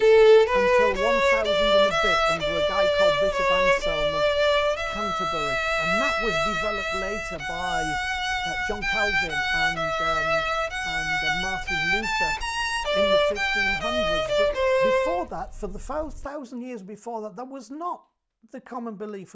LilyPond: \new Staff \with { instrumentName = "violin" } { \time 4/4 \tempo 4 = 126 a'4 b'4 cis''4 d''4 | e''4 d''2 cis''4 | d''2 e''2~ | e''2.~ e''8 fis''8~ |
fis''2~ fis''8 g''4 fis''8~ | fis''8 e''2 fis''4.~ | fis''8 g''8. a''8. ais''4 d''4 | g''4 dis''4 d''8 c''4. | }